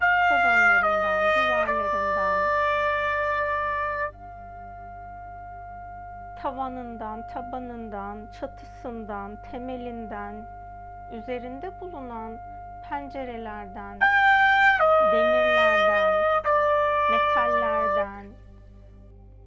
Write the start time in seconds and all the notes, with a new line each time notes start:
0.00 F5
0.82 D#5
1.66 D5
4.12 F5
14.00 G5
14.79 D#5
16.44 D5